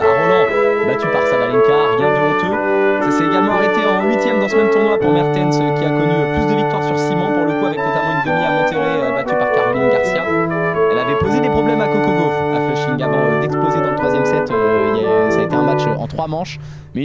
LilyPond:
<<
  \new Staff \with { instrumentName = "trumpet" } { \time 4/4 \tempo 4 = 120 e''2 d''4 cis''4 | d''4 b'4 a'4 d''4 | e''2 fis''2~ | fis''2. g''8 a''8~ |
a''8 g''4 fis''8 e''8 d''4 e''8~ | e''4 d''8 cis''4 fis''4.~ | fis''2 d''4 a'4 | b'4 c''4 d''4 b'4 | }
  \new Staff \with { instrumentName = "horn" } { \time 4/4 cis''4 b'8 a'8 b'4 a'4~ | a'4 g'4 fis'8 g'8 a'4 | b'4 a'2.~ | a'1~ |
a'8 b'4 cis''4 b'4.~ | b'8 a'8 gis'8 a'2~ a'8~ | a'2 fis'2 | gis'4 a'4. g'8 fis'4 | }
  \new Staff \with { instrumentName = "trombone" } { \time 4/4 a'4 e'2. | d'1~ | d'4 cis'4 d'2~ | d'2.~ d'8 e'8~ |
e'8 d'4 cis'4 fis'4 b8~ | b8 e'2 d'4.~ | d'2 a4 d'4~ | d'4 e'4 a4 d'4 | }
  \new Staff \with { instrumentName = "tuba" } { \time 4/4 a4 gis2 a4 | fis4 g4 d'4 fis4 | g4 a4 d2~ | d2~ d8 d'4 cis'8~ |
cis'8 b4 ais4 b8 a8 gis8 | fis8 e4 a4 d4.~ | d2. d'8 cis'8 | b4 a8 g8 fis8 e8 d4 | }
>>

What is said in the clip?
à Roland, battu par Sabalenka, rien de honteux. Ça s'est également arrêté en huitième dans ce même tournoi pour Mertens, qui a connu plus de victoires sur ciment, pour le coup, avec notamment une demi à Monterrey, battue par Caroline Garcia. Elle avait posé des problèmes à Coco Gauff à Flushing avant d'exploser dans le troisième set. Ça a été un match en trois manches, mais